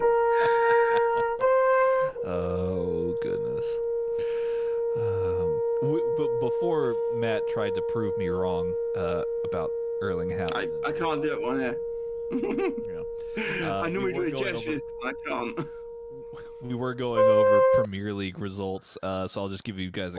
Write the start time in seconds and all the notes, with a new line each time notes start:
0.00 A#4
1.40 C5
2.15 A#4
17.14 C5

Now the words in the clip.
oh goodness. Um, w- but before Matt tried to prove me wrong uh, about Erling I, Haaland, I can't do that one there. yeah. Uh, I normally we were do a going gesture, over- I can't. we were going over Premier League results, uh, so I'll just give you guys a